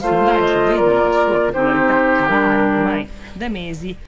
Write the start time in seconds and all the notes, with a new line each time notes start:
0.00 A3 F4 C5 F5
0.38 D#5
0.76 A#3 A#4 D5
1.52 C4 D#4 G4 C5
2.27 G3 D4 A#4